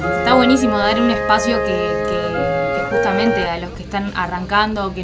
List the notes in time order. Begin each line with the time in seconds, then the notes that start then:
0.00 F3 G#4 C#5 F5
0.28 F#3
0.56 G#3 C5 D#5
2.32 C#4 C#5 F5
2.91 A#3 A#4 G5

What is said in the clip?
Está buenísimo dar un espacio que, que- que justamente a los que están arrancando, que